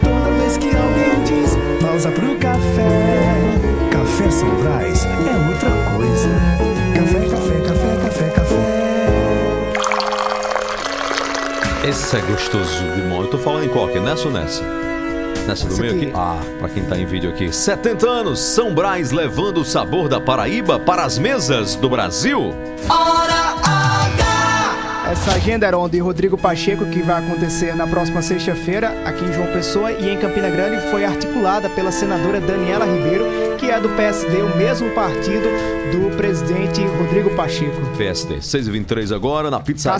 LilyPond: <<
  \new Staff \with { instrumentName = "violin" } { \time 4/4 \tempo 4 = 50 ais'8 c''8 cis''4 c''4 ais'4 | f''4 gis''4 dis''2~ | dis''4 e''4 fis''4 dis''4 | e''4 fis''2.~ |
fis''1~ | fis''2 gis''2 | e''4 fis''4 a''4 d''4 | e''8 d''8 c''4 b'2 | }
  \new Staff \with { instrumentName = "violin" } { \time 4/4 ais'2 a'4 f'4 | cis''2 c''2~ | c''4 cis''2 b'4~ | b'8 ais'8 b'2.~ |
b'1~ | b'1 | a'2. gis'8 a'8 | b'4 a'4 gis'2 | }
  \new Staff \with { instrumentName = "viola" } { \time 4/4 d'8 dis'8 f'4. dis'8 cis'4 | ais'4 gis'2.~ | gis'2 fis'2 | e'4 dis'2.~ |
dis'1~ | dis'2 e'2~ | e'4 d'4. e'8 f'4 | e'1 | }
  \new Staff \with { instrumentName = "cello" } { \time 4/4 ais4 d8 dis8 f4 ais,4 | ais4 f8 fis8 gis2~ | gis4 cis'4 ais4 b4 | cis'4 b2.~ |
b1~ | b2 e2 | cis'4 d'4. c'8 b8 a8 | gis8 e8 a4 e2 | }
>>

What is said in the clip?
Toda vez que alguém diz pausa pro café. Café São Brás é outra coisa. Café, café, café, café, café. Esse é gostoso de mão. Eu tô falando em qual aqui? Nessa ou nessa? Nessa do meio aqui. aqui? Ah, pra quem tá em vídeo aqui. 70 anos, São Brás levando o sabor da Paraíba para as mesas do Brasil. Hora! Essa agenda era de Rodrigo Pacheco, que vai acontecer na próxima sexta-feira aqui em João Pessoa e em Campina Grande, foi articulada pela senadora Daniela Ribeiro, que é do PSD, o mesmo partido do presidente Rodrigo Pacheco. PSD. 6h23 agora na pizzaria.